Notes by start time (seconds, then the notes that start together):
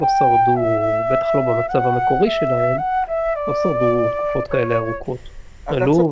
0.00 G5
0.56 E5
1.68 F#5
2.25 E5
2.77 F#5
3.07 E5
3.35 D5
4.48 C#5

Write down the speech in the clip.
לא שרדו, בטח לא במצב המקורי שלהן, לא שרדו תקופות כאלה ארוכות. עלו